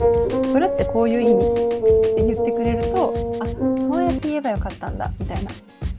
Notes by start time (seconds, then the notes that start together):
0.00 A#3
0.31 C4
0.60 C#4
1.21 A#3
1.80 A3
2.36 A#3
3.60 C4